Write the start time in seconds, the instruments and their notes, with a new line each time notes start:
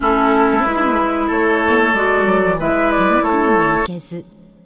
0.00 bassoon A3, clarinet C#4, oboe E4, flute A4
0.63 bassoon G#3, clarinet E4, flute B4
1.26 bassoon A3, oboe A4, flute C#5
1.93 bassoon G#3, clarinet F#4, flute D5
2.25 bassoon F#3
2.59 bassoon G#3, clarinet E4, oboe B4, flute E5
2.91 flute D5
3.21 bassoon A3, oboe A4, flute C#5